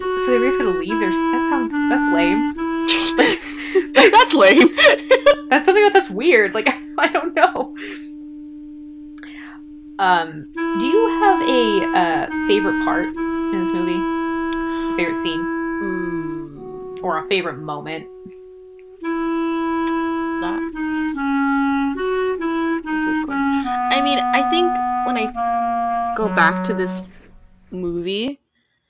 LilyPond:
\new Staff \with { instrumentName = "clarinet" } { \time 4/4 \tempo 4 = 71 fis'4 e'4 d'4 e'4 | d'1~ | d'1~ | d'8 e'2 dis'4 e'8~ |
e'2.~ e'8 fis'8~ | fis'2~ fis'8 e'4.~ | e'8 dis'8 cis'4 fis'8 e'8 dis'8 cis'8 | b2 ais4 fis4 | }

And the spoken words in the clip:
so they're just gonna leave there's that sounds that's lame like, That's lame. that's something that that's weird like i don't know um do you have a uh favorite part in this movie a favorite scene Mm, or a favorite moment that's a good question. I mean, I think when I go back to this movie,